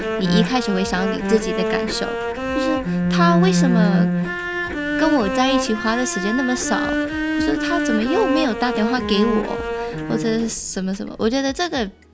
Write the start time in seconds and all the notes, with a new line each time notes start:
0.00 A3
0.23 F3
0.47 A#3
0.95 A3
1.19 G3
1.40 A3
1.90 A#3
2.36 C4
2.84 F3
4.24 F4
4.73 D4
5.20 C4
5.66 F4
6.63 D4
7.08 D#4
7.55 D4
8.04 C4
8.49 A#3
8.98 G#3
9.45 A#3
9.93 D#3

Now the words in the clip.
你一开始会想你自己的感受，就是他为什么跟我在一起花的时间那么少，或者他怎么又没有打电话给我，或者什么什么，我觉得这个